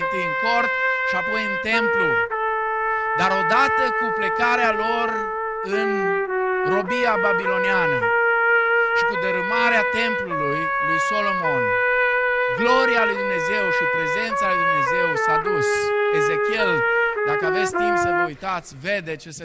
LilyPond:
\new Staff \with { instrumentName = "trumpet" } { \time 4/4 \tempo 4 = 105 c''2. ais'4 | a'1~ | a'2 g'4 fis'4 | b'8 ais'8 b'4 ais'2 |
b'2 cis''2 | b'2 ais'4 b'4~ | b'4 cis''4 b'8 a'8 gis'4~ | gis'4 ais'4 gis'8 fis'8 f'4 | }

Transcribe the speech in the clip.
întâi în cort și apoi în templu. Dar odată cu plecarea lor în robia babiloniană și cu dărâmarea templului lui Solomon, gloria lui Dumnezeu și prezența lui Dumnezeu s-a dus. Ezechiel, dacă aveți timp să vă uitați, vede ce se